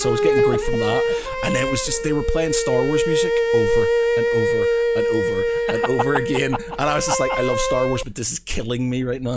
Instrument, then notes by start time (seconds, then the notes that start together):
viola
0.00 G#4
0.61 A#4
1.24 C5
1.86 A#4
6.82 C5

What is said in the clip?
So I was getting grief from that, and then it was just they were playing Star Wars music over and over and over and over again, and I was just like, I love Star Wars, but this is killing me right now.